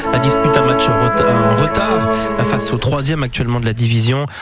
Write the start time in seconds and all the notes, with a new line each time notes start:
0.00 A2 C#4 E4 A4
1.11 E3 G#3 B4
1.68 A2 A3 C#5
2.22 G#3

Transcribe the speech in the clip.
disputent un match en retard face au troisième actuellement de la division.